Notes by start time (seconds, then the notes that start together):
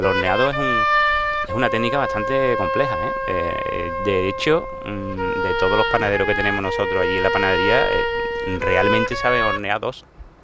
0.01 B4
0.24 C5
0.51 D5
1.48 C5
5.16 A#4
6.11 G#4
6.63 A#4
8.60 B4
9.10 C#5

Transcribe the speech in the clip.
El horneado es un es una técnica bastante compleja. ¿eh? Eh, de hecho, mm, de todos los panaderos que tenemos nosotros allí en la panadería, eh, realmente saben horneados.